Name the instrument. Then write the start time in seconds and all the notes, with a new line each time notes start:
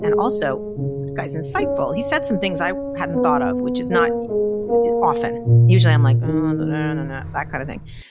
tuba
0.00 G#3
0.77 C#3
1.58 C#4
3.13 B3
3.90 A#3
4.28 G#3
4.68 A#3
5.45 A#2
6.24 D#3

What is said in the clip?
And also, that guy's insightful. He said some things I hadn't thought of, which is not uh, often. Usually I'm like, oh, no, no, no, that kind of thing.